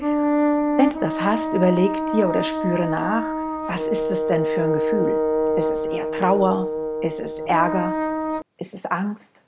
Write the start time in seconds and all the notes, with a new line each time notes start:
0.00 D4
0.93 D#4
3.74 D#3
7.50 D#4